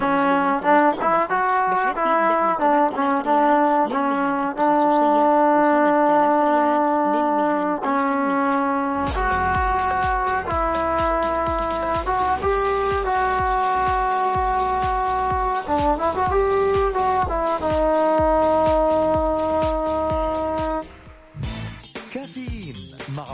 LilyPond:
\new Staff \with { instrumentName = "trombone" } { \time 4/4 \tempo 4 = 92 cis'4 d'8 e'8 fis'4 e'4 | d'8 cis'8 d'4 cis'4 d'4~ | d'1 | cis'2 fis'2 |
e'2~ e'8 fis'8 g'4 | fis'1 | d'8 e'16 fis'16 g'4 fis'8 e'8 dis'4~ | dis'1 | }